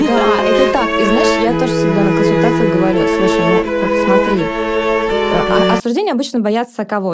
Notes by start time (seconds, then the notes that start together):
0.00 G#3 G#4 C5 D#5
0.38 F#4
0.74 A3 E4 C#5
1.11 A4
1.47 E3 G#4 B4
2.91 A3 A4 C#5
3.64 G#3 B4
4.36 A3 A4 C#5
5.09 G#3 F#4 D5
5.47 F#3